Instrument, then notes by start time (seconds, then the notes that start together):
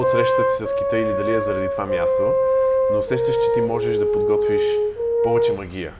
horn
0.00 C5
0.62 C#5
1.87 C5
3.07 A#4
3.70 G#4
4.95 A#4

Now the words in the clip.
от срещата ти с кита или дали е заради това място, но усещаш, че ти можеш да подготвиш повече магия